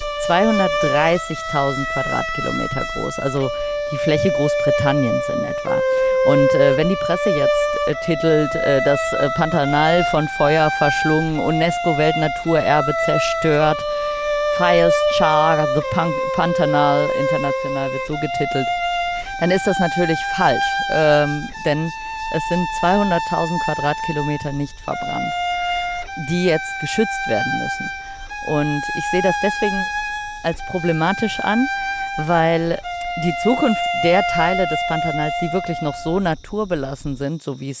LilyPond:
\new Staff \with { instrumentName = "violin" } { \time 4/4 \tempo 4 = 53 d''4 e''2 d''4~ | d''4 c''4 d''4 e''4~ | e''8 f''8 g''4 f''4 e''4 | d''2 c''2 |
f''4 g''2 a''4~ | a''2 f''4 g''4~ | g''4 gis''2 g''4~ | g''4 f''2. | }